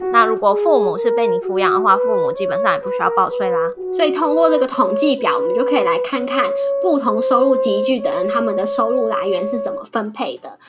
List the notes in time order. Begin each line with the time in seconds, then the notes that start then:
0.00 F#4
0.48 G#4
0.95 A#4
1.42 F#4
1.88 B4
2.34 C#5
2.81 B4
3.02 A#4
3.27 B4
3.76 F#4
4.21 B4
4.71 C#5
5.17 B4
6.11 C#5
7.04 C5
7.97 C#5